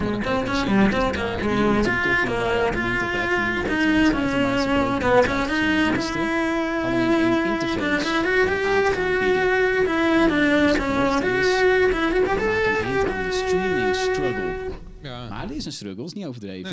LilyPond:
\new Staff \with { instrumentName = "cello" } { \time 4/4 \tempo 4 = 131 gis8 c'8 cis'8 g8 c'8 ais8 gis4 | f'4 ais4 f'2 | dis'4 cis'2 b8 cis'8 | dis'4 e'2.~ |
e'4 d'8 e'8 fis'8 g'4 fis'8~ | fis'4. e'4 d'4 cis'8~ | cis'8 fis'4. e'8 fis'16 g'16 a'4 | g'8 fis'2.~ fis'8 | }